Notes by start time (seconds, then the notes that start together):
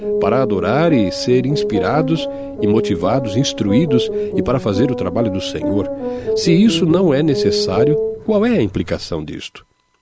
0.00 G#3
0.88 C#4
1.28 F#3
1.48 G#3
1.74 A#3
1.94 C4
2.14 C#4
2.57 G#3
3.02 C#4
3.66 B3
3.86 A3
4.07 G#3
4.32 F#3
4.73 B3
5.15 C#4
5.61 D4
5.80 C#4
6.00 B3
6.25 A3
6.43 G3
6.65 E3
6.89 F#3
7.30 G#3
7.73 A3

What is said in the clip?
para adorar e ser inspirados e motivados, instruídos e para fazer o trabalho do Senhor, se isso não é necessário, qual é a implicação disto?